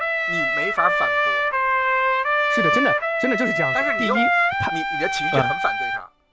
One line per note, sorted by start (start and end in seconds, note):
0.00 0.75 E5
0.76 1.51 D5
1.51 2.24 C5
2.24 2.99 D5
3.01 4.13 E5
4.14 4.50 F5
4.50 6.00 G5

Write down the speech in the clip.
你没法反驳。是的，真的真的就是这样。但是第一，他你你的情绪很反对他，